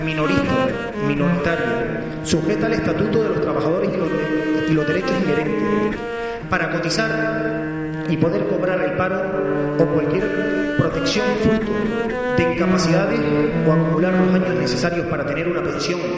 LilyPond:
\new Staff \with { instrumentName = "cello" } { \time 4/4 \tempo 4 = 129 dis'8 cis'8 c'8 ais8 gis8 f8 ais4 | dis1~ | dis8. dis'4. d'8 c'8 ais8 gis16~ | gis8. ais4 dis2~ dis16~ |
dis1 | d2 d'4. cis'8 | b8 a8 gis8 ais8 b4 fis8 e8 | d4 e4 fis4 b,4 | }